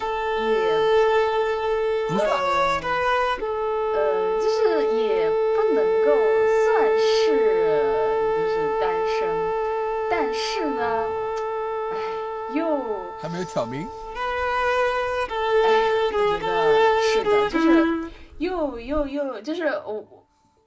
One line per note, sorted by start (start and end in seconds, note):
0.00 2.25 A4
2.25 2.81 C#5
2.81 3.38 B4
3.40 14.15 A4
14.15 15.28 B4
15.29 16.12 A4
16.12 16.40 G#4
16.41 17.24 A4
17.24 17.52 G#4
17.53 18.09 E4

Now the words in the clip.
也不算，呃，就是也不能够算是就是单身，但是呢，哎，又还没有挑明。哎呀，我觉得是的，就是又又又就是我，